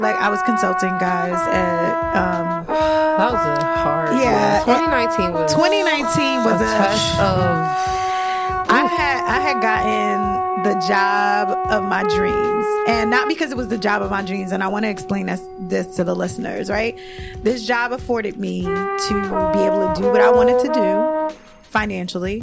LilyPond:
\new Staff \with { instrumentName = "trombone" } { \time 4/4 \tempo 4 = 90 fis'2 e'2 | dis'4 e'4. dis'8 e'4 | dis'4 e'2 fis'4~ | fis'4 f'4 fis'2~ |
fis'2 gis'2 | fis'1~ | fis'1 | g'4 dis'4 b4 dis'4 | }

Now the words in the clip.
like I was consulting guys at um that was a hard Yeah, year. 2019 was 2019 was a, a, test of I had I had gotten the job of my dreams, and not because it was the job of my dreams. And I want to explain this, this to the listeners, right? This job afforded me to be able to do what I wanted to do financially.